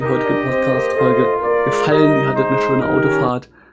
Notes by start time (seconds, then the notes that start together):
0.00 D#4 G4 A#4 D#5
0.23 D4
0.47 C4 C5
0.72 A#3
0.94 A3 F4
1.38 A#3 A#4 D5
1.66 G#3
1.90 G3 D#4 D#5
2.34 G#3 G#4 C5
2.81 D#3 G4 A#4
3.07 C#4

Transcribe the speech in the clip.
die heutige Podcast-Folge gefallen. Ihr hattet eine schöne Autofahrt